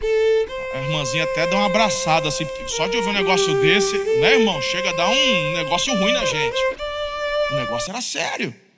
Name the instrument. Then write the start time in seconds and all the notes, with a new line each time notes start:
violin
0.01 A4
0.47 C5
2.70 A#4
3.16 G4
4.05 A4
4.51 C5
5.86 D5
6.20 C5
6.31 A#4
6.51 C5
6.78 D5